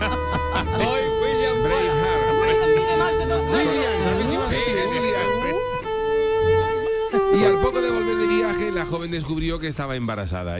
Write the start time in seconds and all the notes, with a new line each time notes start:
0.00 B4
0.65 A4
4.53 B4
5.83 A4
7.11 G4
7.72 F4